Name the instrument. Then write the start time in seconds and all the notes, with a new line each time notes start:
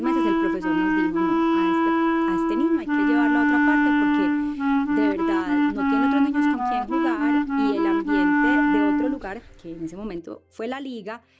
clarinet
0.00 E4
0.58 D#4
1.12 E4
2.84 D4
4.56 C#4
4.85 D4
5.15 E4
5.44 D4
5.73 C#4
6.30 D4
6.55 B3
6.88 E4
7.16 D4
7.45 C#4
7.74 E4
8.04 D4